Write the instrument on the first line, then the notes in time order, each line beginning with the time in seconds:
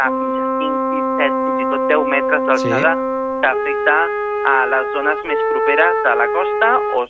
trombone
0.00 C4
3.51 G#4
5.27 A4
6.09 G#4